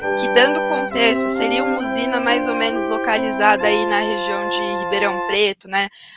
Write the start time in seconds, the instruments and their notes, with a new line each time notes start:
0.00 tuba G3, trombone D4, horn B4, trumpet G5
0.89 trombone C4, tuba C4, horn G4, trumpet E5
1.34 trombone D4, trumpet F5
1.79 trombone E4, horn C5, trumpet G5
2.26 tuba D4, trombone F4
2.69 tuba E4, trombone G4
3.13 tuba C4, trombone E4
3.58 trombone F4, tuba F4, trumpet A5